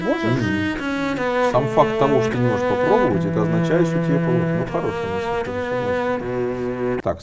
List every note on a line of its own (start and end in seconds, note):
0.00 0.39 E4
0.39 0.78 D#4
0.79 1.17 C#4
1.17 1.53 B3
1.53 2.31 A3
2.33 3.11 B3
3.11 4.67 E3
4.68 5.45 A#3
5.45 6.20 B3
6.20 6.98 B2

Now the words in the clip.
можешь, Мгм. вот, Сам факт того, что ты не можешь попробовать, это означает, что тебе плохо. Ну, хорошая мысль, тоже согласен. Так,